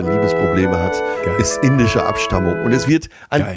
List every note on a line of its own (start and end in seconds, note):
0.00 0.59 E3
0.00 0.58 B3
0.00 0.58 G#4
0.00 0.61 E5
0.58 0.88 B3
0.58 1.18 D4
0.58 1.74 B4
0.58 1.16 F#5
0.88 1.16 A3
1.16 1.74 G#3
1.16 2.89 E4
1.16 1.45 E5
1.49 1.76 D5
1.76 2.29 A3
1.76 2.33 A4
1.76 2.33 C#5
2.29 2.87 E3
2.29 2.89 G#4
2.29 2.89 B4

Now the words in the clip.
Liebesprobleme hat, Geil. ist indischer Abstammung. Und es wird an Geil.